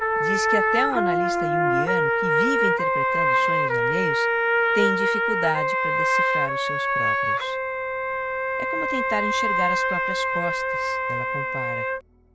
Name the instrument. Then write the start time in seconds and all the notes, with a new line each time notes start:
trumpet
0.00 A4
0.95 F4
1.86 A#4
2.78 C5
3.70 A#4
5.54 C5
6.47 C#5
7.40 C5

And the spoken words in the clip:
diz que até um analista junguiano que vive interpretando sonhos alheios tem dificuldade para decifrar os seus próprios. É como tentar enxergar as próprias costas, ela compara.